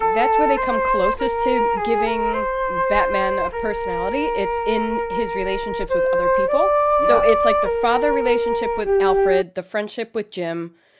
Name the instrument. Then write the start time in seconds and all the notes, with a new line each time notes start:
flute
0.00 A4
0.56 C5
1.18 A#4
1.76 G#4
2.05 A#4
2.33 C5
3.51 A#4
5.89 C5
6.48 D5
7.65 A#4
8.84 G4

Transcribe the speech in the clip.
That's where they come closest to giving Batman a personality. It's in his relationships with other people. So it's like the father relationship with Alfred, the friendship with Jim,